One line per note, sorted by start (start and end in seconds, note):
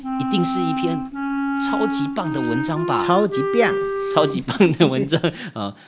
0.00 1.09 C4
1.10 2.19 C#4
2.19 2.72 D#4
2.72 3.27 F4
3.28 4.37 G4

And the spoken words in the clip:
一定是一篇超级棒的文章”，吧？超级棒。超级棒的文章啊！